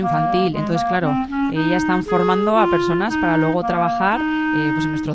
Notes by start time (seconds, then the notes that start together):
0.00 A#3
0.51 G#3
0.72 A#3
1.00 C4
1.28 C#4
1.52 D#4
2.05 G#4
2.53 F4
3.06 D#4
3.59 A#3
4.12 D#4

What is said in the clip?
infantil. Entonces, claro, ellas están formando a personas para luego trabajar eh, pues en nuestro